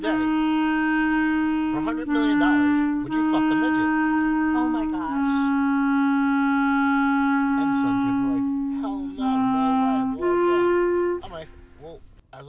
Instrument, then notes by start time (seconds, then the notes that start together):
clarinet
0.00 D#4
2.04 D4
3.06 D#4
5.06 C#4
9.16 C4
10.18 F4